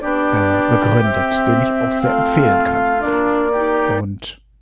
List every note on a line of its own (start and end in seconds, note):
0.00 1.03 B3
0.00 1.01 D4
0.00 2.02 G4
0.00 1.00 D5
1.01 2.99 C4
1.01 2.03 C4
1.01 2.01 E5
2.01 3.04 A3
2.01 3.51 F4
2.01 3.01 F5
2.99 4.01 A#3
2.99 3.49 D4
2.99 4.01 D5
3.51 4.01 D#4
3.51 4.01 G4